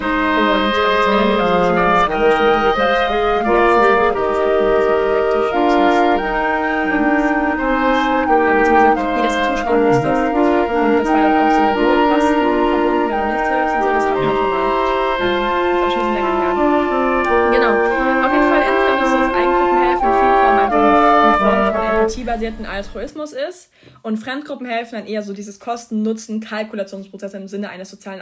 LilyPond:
<<
  \new Staff \with { instrumentName = "flute" } { \time 4/4 \tempo 4 = 87 dis''2 f''4 g''4 | f''2 dis''2 | f''4 g''2 gis''4 | g''4 f''2. |
g''4 ais''2 g''4~ | g''8 ais''4. a''2~ | a''4 g''2. | a''4 g''4 f''4 e''4 | }
  \new Staff \with { instrumentName = "oboe" } { \time 4/4 c''2~ c''8 d''8 dis''4~ | dis''4 d''4 ais'2~ | ais'2. c''4 | g'4 c''4 ais'2~ |
ais'1~ | ais'8 c''2.~ c''8 | d''2 c''2~ | c''4 cis''4 d''4. cis''8 | }
  \new Staff \with { instrumentName = "clarinet" } { \time 4/4 dis'4 gis'2 ais'4 | c''8 gis'8 f'8 g'16 gis'16 g'2 | f'4 dis'2.~ | dis'2 d'8 dis'8 f'8 d'8 |
dis'4 f'8 dis'8 f'4 dis'4 | g'2 f'2~ | f'2 e'8 f'8 g'8 e'8 | f'4 g'4 a'4 ais'8 a'8 | }
  \new Staff \with { instrumentName = "bassoon" } { \time 4/4 gis4. g8 f4 dis4 | gis4 ais4 dis2 | d'4 dis'4 d'4 c'4 | ais4 gis4 ais8 c'8 d'8 ais8 |
dis'4 d'2 dis'4~ | dis'4 e'4 f'4. e'8 | d'8 c'8 ais4 c'8 d'8 e'8 c'8 | f'4 e'4 d'4 g8 a8 | }
>>